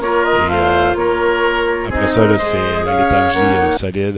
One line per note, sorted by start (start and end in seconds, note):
0.00 0.47 A#3
0.00 1.91 F4
0.00 0.50 A#4
0.00 0.24 C#5
0.24 0.48 D#5
0.47 0.94 A3
0.47 0.97 C5
0.47 0.95 F5
0.94 1.89 A#3
0.94 1.89 A#4
0.94 1.90 C#5
1.89 2.36 C4
1.89 2.38 D#4
1.89 2.12 G#4
1.89 2.85 D#5
2.15 2.38 A#4
2.37 2.84 G#3
2.37 3.34 G#4
2.37 2.85 C5
2.85 3.33 C#4
2.85 3.77 C#5
2.85 3.32 F5
3.32 3.77 A#3
3.32 3.57 C#4
3.32 3.77 F#5
3.57 3.77 D#4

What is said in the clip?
Et euh, après ça, c'est la léthargie solide.